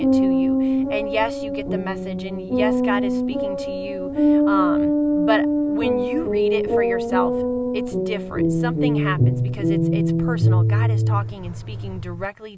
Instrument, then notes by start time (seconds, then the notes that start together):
tuba
0.00 C4
0.83 C#4
1.67 F#3
2.50 B3
3.30 C#4
4.15 D4
5.82 B3
6.24 G#3
6.69 A#3
7.09 B3
7.91 F#3
8.34 E3
8.74 D3
9.18 B2
9.59 E3
10.39 A2